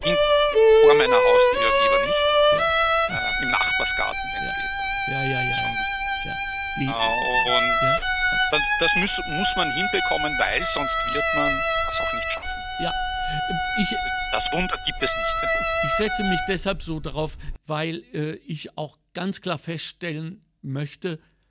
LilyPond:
\new Staff \with { instrumentName = "violin" } { \time 4/4 \tempo 4 = 116 d''4 a'4 b'4 cis''4 | d''4 e''4 fis''2 | g''1~ | g''4. a''4 e''4 fis''8~ |
fis''8 gis''4 fis''2~ fis''8~ | fis''8 e''2.~ e''8 | fis''1~ | fis''4 e''2 fis''4 | }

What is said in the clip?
in, vor meiner Haustür lieber nicht. Äh, Im Nachbarsgarten, wenn es geht. Also ja, ja, ja. Schon leicht. Die, äh, und das, das muss, muss man hinbekommen, weil sonst wird man das auch nicht schaffen. Ja, ich, das Wunder gibt es nicht. Ich setze mich deshalb so darauf, weil äh, ich auch ganz klar feststellen möchte,